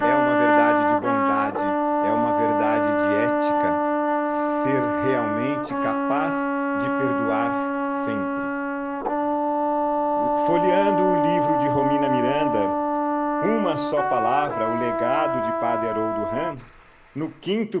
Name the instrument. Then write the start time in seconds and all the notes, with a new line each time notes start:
trombone
0.00 D4
1.02 C#4
1.55 D4
5.68 C#4
9.06 D4
13.96 F#4
14.49 E4